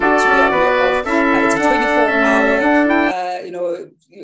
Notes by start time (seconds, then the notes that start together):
0.00 D4 F#4 A4 D5
0.26 C#4
0.51 B3 B4
1.04 C#4 E4 A4 E5
1.56 D4 F#5
2.07 A3 C#4 E5
2.60 D4 F#5
2.85 E4 G5